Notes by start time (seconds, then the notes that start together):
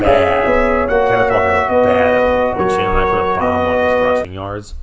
0.00 C#4 G#4 C#5 E5
0.45 B3
0.88 A#3 F#4 F#5
1.29 E5
1.68 B3 B4 D#5
2.54 F#3 A#4 C#5
3.40 B3 B4 D#5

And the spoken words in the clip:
bad Kenneth Walker looked bad at one point Shane and I put a bomb on his rushing yards